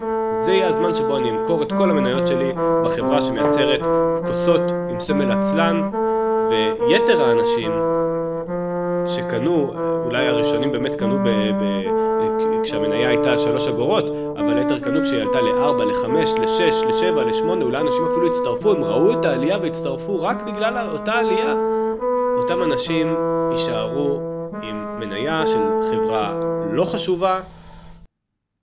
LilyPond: \new Staff \with { instrumentName = "bassoon" } { \time 4/4 \tempo 4 = 71 a2 g8 f8 e8 c8 | d8 e8 f4 g4 a4 | ais4 e4 f4. e8 | d4 g4 a4 d4~ |
d4 d'8 cis'8 b4 a4~ | a4 b4 e2 | gis4 a4 b4 e4~ | e4 gis4 a4 e4 | }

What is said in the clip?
זה יהיה הזמן שבו אני אמכור את כל המניות שלי בחברה שמייצרת כוסות עם סמל עצלן, ויתר האנשים שקנו, אולי הראשונים באמת קנו ב, ב, כשהמניה הייתה 3 אגורות, אבל יתר קנו כשהיא עלתה ל-4, ל-5, ל-6, ל-7, ל-8, אולי אנשים אפילו הצטרפו, הם ראו את העלייה והצטרפו רק בגלל אותה עלייה. אותם אנשים יישארו עם מניה של חברה לא חשובה